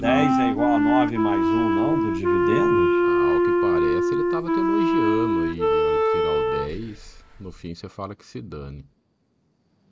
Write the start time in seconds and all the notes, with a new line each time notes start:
0.00 C4
0.55 D4
1.12 E4
2.21 F4
4.43 E4
5.57 A4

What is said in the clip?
10 é igual a 9 mais 1, não, do dividendos? Ah, ao que parece, ele estava te elogiando aí de hora de tirar o 10. No fim você fala que se dane.